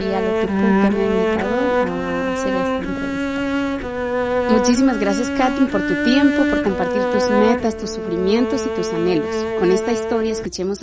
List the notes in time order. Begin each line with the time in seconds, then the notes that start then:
0.00 A3
0.48 G3
0.91 A3
1.42 B3
1.87 C4
2.84 C#4
3.81 B3
4.74 C#4
5.70 D4
6.67 B3
7.58 A3